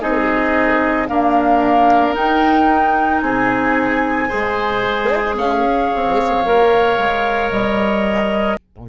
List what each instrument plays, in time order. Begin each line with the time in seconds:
0.00 bassoon C4, clarinet D#4, oboe G#4, flute D#5
1.07 clarinet A#3, bassoon D4, oboe A#4, flute F5
2.13 clarinet D#4, bassoon D#4, flute G5
3.20 bassoon C4, oboe G#4, flute G#5
4.28 bassoon G#3, clarinet G#4, oboe C5
5.37 bassoon C#4, oboe C#5, flute F5
5.94 bassoon C4
6.45 bassoon A#3, clarinet A#4
6.97 bassoon G#3
7.50 bassoon G3, flute D#5